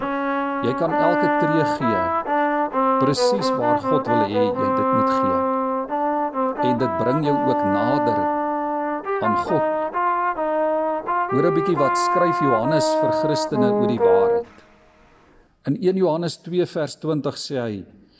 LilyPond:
\new Staff \with { instrumentName = "trombone" } { \time 4/4 \tempo 4 = 133 cis'2 d'2 | e'4 d'4 c'4 b8 c'8 | d'8 c'8 d'8 b8 c'2~ | c'4 d'4 c'8 d'8 e'4 |
d'1 | g'8 f'8 dis'4 f'4 dis'4~ | dis'8 f'8 g'4 f'2 | dis'2 gis4 ais4 | }